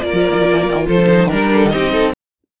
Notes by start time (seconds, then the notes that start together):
0.00 A#3 F4 A#4 D5
0.86 F3 A4 C5
1.09 D#4
1.28 G3 D4 A#4
1.53 A4
1.68 C4 D#4 G4 D#5
1.92 A4